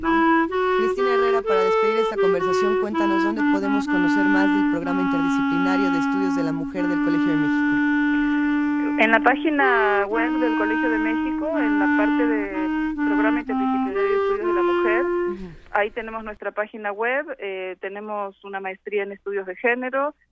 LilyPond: \new Staff \with { instrumentName = "clarinet" } { \time 4/4 \tempo 4 = 125 e'4 fis'4 g'4 a'4~ | a'8 g'8 fis'4 e'4 d'8 cis'8 | d'2 cis'2~ | cis'2 d'2~ |
d'1 | g'4 dis'2. | d'2 dis'4 d'4 | c'4 g'4 f'2 | }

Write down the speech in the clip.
¿no? Cristina Herrera, para despedir esta conversación, cuéntanos dónde podemos conocer más del programa interdisciplinario de estudios de la mujer del Colegio de México en la página web del Colegio de México, en la parte de Programa Interdisciplinario de Estudios de la Mujer, ahí tenemos nuestra página web, eh, tenemos una maestría en estudios de género